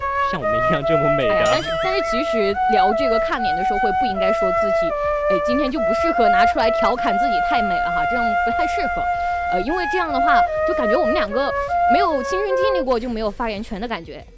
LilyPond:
\new Staff \with { instrumentName = "flute" } { \time 4/4 \tempo 4 = 149 cis''4 dis''4 e''4 dis''4 | e''2~ e''16 fis''4 e''8.~ | e''16 fis''2 e''4.~ e''16~ | e''16 d''2 e''4 f''8.~ |
f''16 e''4 f''2~ f''8.~ | f''1 | gis''4 f''4 dis''2 | cis''4 f''4 cis''4 c''4 | }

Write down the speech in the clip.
像我们一样这么美的。哎，但是但是其实聊这个看脸的时候，会不应该说自己，哎，今天就不适合拿出来调侃自己太美了哈，这样不太适合。呃，因为这样的话，就感觉我们两个没有亲身经历过，就没有发言权的感觉。